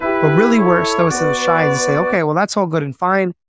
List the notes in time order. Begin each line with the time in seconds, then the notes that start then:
0.00 E4 G4 B4
0.56 A4 C#5
1.08 B3 F#4 B4 D5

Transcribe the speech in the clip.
But really, where Stoicism shines is say, okay, well, that's all good and fine.